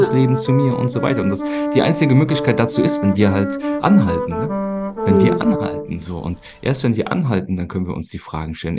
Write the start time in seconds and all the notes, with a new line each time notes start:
0.00 A3
0.43 B3
0.92 C#4
1.37 D4
2.26 D3
2.72 D4
3.18 C#4
3.60 D4
3.81 C#4
4.04 B3
4.29 A3
4.47 G3
4.95 A3
5.40 D3